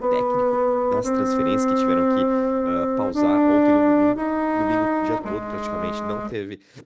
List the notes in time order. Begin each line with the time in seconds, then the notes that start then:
0.00 B3
1.02 C4
3.13 D4
4.16 D#4
5.24 G#3